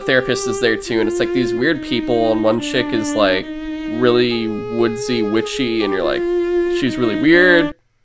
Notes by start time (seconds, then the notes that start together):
0.00 G4
0.85 F4
1.72 D#4
2.58 D4
3.42 D#4
4.30 G#4
5.79 G4
6.00 F4
6.85 D#4
7.31 D4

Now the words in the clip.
therapist is there too, and it's like these weird people, and one chick is like really woodsy, witchy, and you're like, she's really weird,